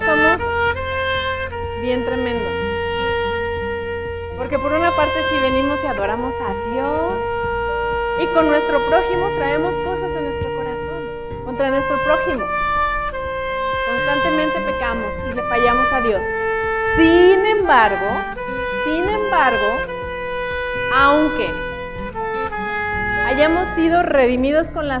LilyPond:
\new Staff \with { instrumentName = "oboe" } { \time 4/4 \tempo 4 = 80 a'8 ais'8 c''4 ais'2~ | ais'2 c''2 | ais'1~ | ais'2.~ ais'8 c''8~ |
c''8 d''4 c''2~ c''8~ | c''8 d''4 a'2 g'8~ | g'8 b'4 c''4 b'4.~ | b'4. a'8 gis'2 | }